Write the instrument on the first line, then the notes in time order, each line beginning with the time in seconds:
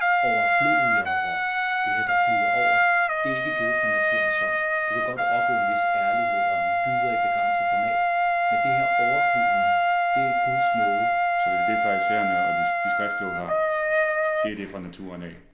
trumpet
0.00 F5
1.04 F#5
2.07 F5
3.08 D#5
5.17 F5
13.48 D#5